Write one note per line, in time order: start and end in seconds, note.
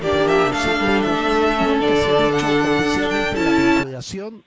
0.00 0.51 A#3
0.00 1.56 D4
0.00 0.52 G4
0.00 0.27 D5
0.27 0.52 E5
0.52 0.80 A3
0.52 3.84 A4
0.52 1.01 F5
0.80 1.05 G3
1.01 1.80 A3
1.01 1.78 E5
1.56 1.80 C#4
1.80 2.83 D3
1.80 3.34 D4
1.80 2.31 D5
2.31 3.08 F#5
2.83 3.34 D4
3.10 3.35 G5
3.35 3.84 C#4
3.35 3.84 E4
3.35 3.84 A5